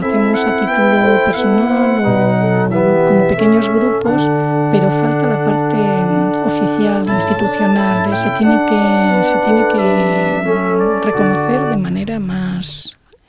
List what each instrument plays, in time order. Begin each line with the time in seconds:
0.00 tuba C4, trombone E4, horn A4, trumpet E5
0.34 trumpet F#5
0.67 tuba B3, horn B4, trumpet G5
1.00 tuba A3, horn C5
1.33 tuba B3, horn A4, trumpet F#5
1.67 horn C5
2.01 tuba B2, trombone D#4, horn B4
2.39 horn A4
2.67 tuba E3, trombone B3, horn G4, trumpet E5
3.36 tuba A3, trombone C#4, horn A4
4.04 tuba D3, trombone D4, trumpet F#5
6.06 tuba D4
7.05 tuba C#4, trombone E4, trumpet A5
7.41 trombone D4
7.76 trombone E4
8.10 trumpet G5
8.42 trombone D4, tuba D4, trumpet F#5
8.77 tuba C#4
9.09 tuba B3, horn B4
9.46 tuba A3
9.77 tuba G3, trumpet E5
10.44 tuba A3, trombone C#4, horn A4
10.79 trumpet D5
11.12 tuba D3, trombone F#4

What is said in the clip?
hacemos a título personal o como pequeños grupos, pero falta la parte mm, oficial, institucional. Se tiene que, se tiene que mm, reconocer de manera más